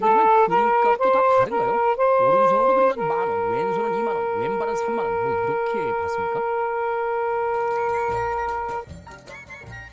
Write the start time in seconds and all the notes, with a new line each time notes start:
0.00 A4
0.48 A#4
0.98 C5
1.49 A#4
1.96 C5
2.95 A#4